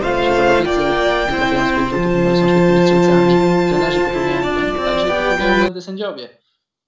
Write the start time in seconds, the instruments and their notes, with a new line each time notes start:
0.00 cello A3, viola F4, violin C5 F5
0.64 cello A#3, violin D5 G5
1.29 cello C4, viola E4, violin C5
1.91 cello F3, viola F4, violin A5
3.79 cello F4
4.12 cello E4
4.42 cello D4, violin D5
4.77 cello C4
5.06 cello B3, viola G4, violin G5
5.39 cello G3, viola F4, violin B4